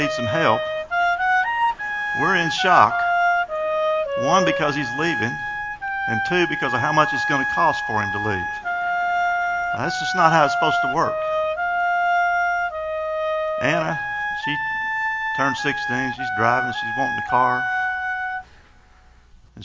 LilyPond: \new Staff \with { instrumentName = "clarinet" } { \time 4/4 \tempo 4 = 104 dis''4. f''8 fis''8 ais''8 gis''4~ | gis''8 fis''8 f''4 dis''4 cis''4 | gis''2 g''4 gis''4~ | gis''2. f''4~ |
f''4 fis''4 f''4 dis''4 | f''2 dis''2 | gis''4 a''2 gis''4 | fis''4 gis''4 fis''2 | }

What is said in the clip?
need some help. We're in shock. One, because he's leaving, and two, because of how much it's going to cost for him to leave. That's just not how it's supposed to work. Anna, she turned 16. She's driving. She's wanting a car. And